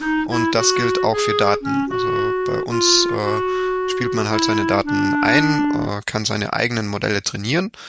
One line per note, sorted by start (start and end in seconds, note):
0.00 0.27 D#4
0.28 0.55 E4
0.55 1.09 F#4
1.10 1.60 G#4
1.60 1.87 C#4
1.87 2.67 F#4
2.67 3.20 F4
3.20 4.27 F#4
4.29 4.83 E4
4.83 5.90 D4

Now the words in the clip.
Und das gilt auch für Daten. Also bei uns äh, spielt man halt seine Daten ein, äh, kann seine eigenen Modelle trainieren.